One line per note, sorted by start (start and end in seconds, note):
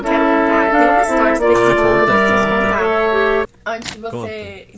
0.00 0.69 C#4
0.00 0.69 E4
0.00 1.41 A4
0.00 0.72 E5
0.69 1.04 D4
0.69 1.06 D4
0.69 1.05 F5
1.05 1.37 C4
1.05 1.41 E4
1.05 1.39 E5
1.37 1.72 A#3
1.37 2.09 F4
1.37 2.06 D5
1.37 2.77 D5
1.75 2.07 A3
2.06 2.76 G3
2.06 2.76 A#4
2.06 3.44 E5
2.76 3.45 A3
2.76 3.11 A4
2.76 3.45 C#5
3.11 3.45 G4